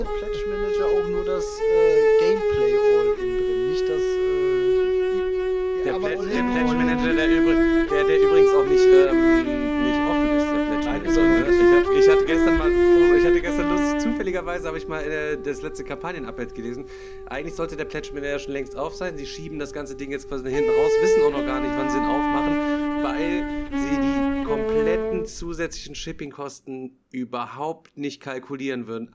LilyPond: \new Staff \with { instrumentName = "viola" } { \time 4/4 \tempo 4 = 76 gis'2 a'4 gis'4 | fis'1 | b4 e'4 g'4 fis'8 e'8 | d'2 e'8 f'8 g'8 e'8 |
f'4 d'4 g'2~ | g'1~ | g'2 a'4 d'4~ | d'2 cis'4 a4 | }